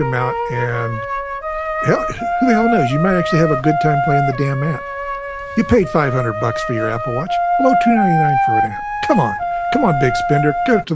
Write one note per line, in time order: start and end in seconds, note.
0.00 0.69 A#4
0.70 1.41 C#5
1.41 2.13 D#5
2.18 2.88 F5
2.88 3.61 D#5
3.62 4.31 F5
4.31 5.76 C#5
5.81 7.25 D#5
7.26 7.95 F5
7.95 8.67 G5
8.68 9.38 G#5
9.38 10.83 F5